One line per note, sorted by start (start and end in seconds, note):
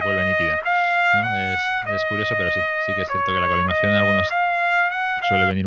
0.00 0.61 D#5
0.64 1.22 F5
1.22 1.84 F#5
1.85 3.08 D#5
3.08 3.67 C#5
3.67 4.29 D#5
4.30 4.90 F5
4.90 5.21 F#5
5.21 5.51 F5